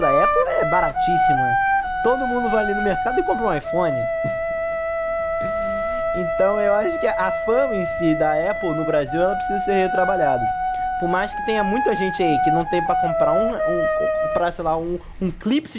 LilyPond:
\new Staff \with { instrumentName = "flute" } { \time 4/4 \tempo 4 = 133 d''4 e''4 fis''4 g''4 | fis''1 | e''1~ | e''1~ |
e''1 | fis''1~ | fis''4 gis''2 fis''4 | gis''8 fis''8 e''4 dis''2 | }